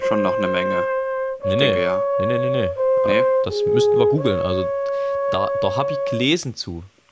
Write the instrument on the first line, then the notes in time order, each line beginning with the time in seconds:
horn
0.00 C5
1.40 C#5
2.76 C5
3.48 G#4
4.17 C#5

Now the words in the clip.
Schon noch eine Menge. Nee, nee. Denke, ja. nee. Nee, nee, nee. nee. Das müssten wir googeln. Also da, da habe ich gelesen zu.